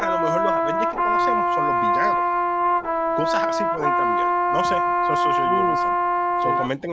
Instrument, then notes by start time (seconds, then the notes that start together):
trombone
0.00 E4
0.97 F4
2.84 E4
3.82 F4